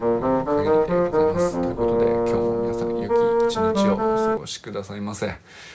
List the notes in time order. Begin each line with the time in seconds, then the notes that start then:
0.00 A#2
0.20 C3
0.45 D3
0.64 D#3
0.87 F3
1.11 D#3
1.33 F3
1.50 F2
1.76 A#2
3.07 A#3
3.54 A3
3.73 G3
3.96 A3